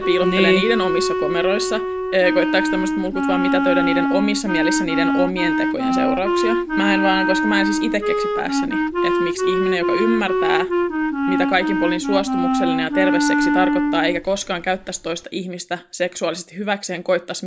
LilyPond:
\new Staff \with { instrumentName = "clarinet" } { \time 4/4 \tempo 4 = 135 fis'1~ | fis'4 dis'2 cis'4~ | cis'2 dis'4 cis'4 | dis'4 c'4 f'4 dis'4~ |
dis'2 gis'4 cis'8 dis'8 | f'4 fis'4 f'4 fis'4 | f'8 dis'8 cis'4 dis'4 cis'8 c'8~ | c'4 d'2. | }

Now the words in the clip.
piilottelee niin. niiden omissa komeroissa, koittaako tämmöiset mulkut vaan mitätöidä niiden omissa mielissä niiden omien tekojen seurauksia. Mä en vaan, koska mä en siis itse keksi päässäni, että miksi ihminen, joka ymmärtää mitä kaikin puolin suostumuksellinen ja terveseksi tarkoittaa, eikä koskaan käyttäisi toista ihmistä seksuaalisesti hyväkseen, koittaisi